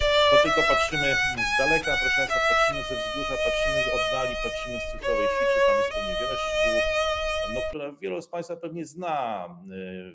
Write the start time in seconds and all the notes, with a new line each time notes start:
0.00 D5
0.45 E5
0.91 F#5
1.37 G#5
1.83 F#5
2.29 E5
2.72 D#5
5.02 C#5
5.90 D#5